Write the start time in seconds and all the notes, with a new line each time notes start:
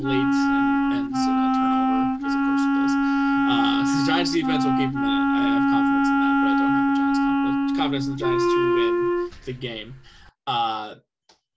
0.00 C#4
1.10 C4
2.19 C#4
4.38 C4
4.91 C#4
8.19 F4